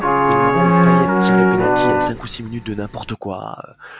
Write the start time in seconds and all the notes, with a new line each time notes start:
0.00 C#3 F4 G#4 C#5
0.53 F3 C#4
1.06 F#3 F#4 A#4
1.59 B2 D4 B4